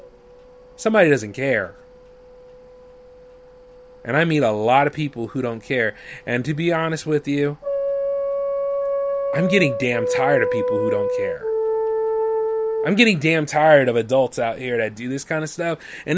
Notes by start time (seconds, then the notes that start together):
0.00 B4
7.62 C#5
9.90 B4
11.40 A4